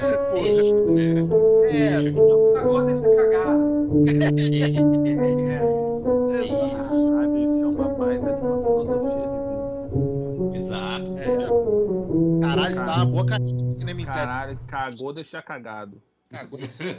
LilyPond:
\new Staff \with { instrumentName = "tuba" } { \time 4/4 \tempo 4 = 139 cis'4 gis4 e4 a4 | d4 a4 b4 a4 | d'4 d2 d'4 | b4 ais4 b4 cis'4 |
d'2 cis'8 b8 cis'8 b8 | ais8 b8 cis'2 cis4 | fis2 b8 ais8 gis8 fis8 | e4 fis4 b,2 | }